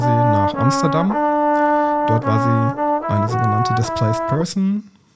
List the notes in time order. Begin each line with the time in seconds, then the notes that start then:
0.00 D4
0.53 C#4
1.12 D4
2.21 C#4
2.75 D4
3.01 E4
3.30 F#4
3.83 E4